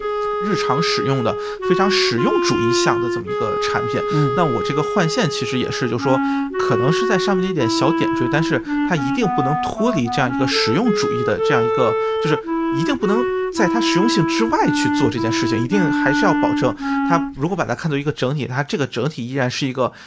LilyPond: \new Staff \with { instrumentName = "clarinet" } { \time 4/4 \tempo 4 = 111 gis'2. fis'4 | f'2 gis'2~ | gis'2. cis'4 | fis'2 e'2 |
d'8 cis'8 b4 a8 b8 cis'8 a'8 | gis'4 a'2 e'4 | fis'4 e'2 d'4 | e'4 d'2 cis'4 | }